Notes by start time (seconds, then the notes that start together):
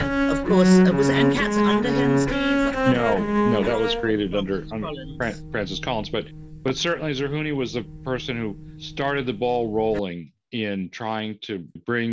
0.00 C#4
0.48 F#3
0.90 C#3
1.39 G#3
1.82 C#3
2.30 C#4
2.74 C4
2.95 A#3
3.16 G#3
3.67 A#3
4.08 D#3